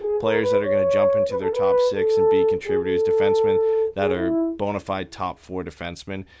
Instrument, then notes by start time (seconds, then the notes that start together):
horn
0.00 G#4
0.22 A#4
0.42 B4
0.63 C#5
1.30 B4
1.42 A4
1.53 B4
1.94 A4
2.65 G#4
2.83 A4
3.98 G#4
4.16 E4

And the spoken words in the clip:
players that are going to jump into their top six and be contributors, defensemen that are bona fide top four defensemen,